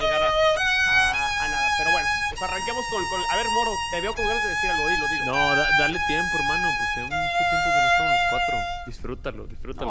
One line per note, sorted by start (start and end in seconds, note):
0.00 0.56 D#5
0.56 1.13 F#5
1.13 2.32 G#5
2.36 4.14 A#5
4.16 5.32 G#5
5.32 5.91 G5
5.93 7.10 G#5
7.10 8.88 F5